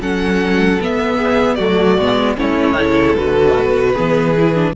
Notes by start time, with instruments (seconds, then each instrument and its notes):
0.00 cello F#3, viola C#4, violin A4 F#5
0.81 cello B3, viola B3, violin E5
1.17 violin G#4
1.55 cello F#3, viola A3, violin F#4 D5
1.97 cello G#3, viola B3
2.37 cello A3, viola C#4, violin E4 C#5
2.75 cello C#3, viola E4, violin A4
3.15 cello D3, viola F#4, violin B4
3.55 cello B2
3.93 cello E3, viola B3, violin G#4
4.37 viola E4
4.55 viola D4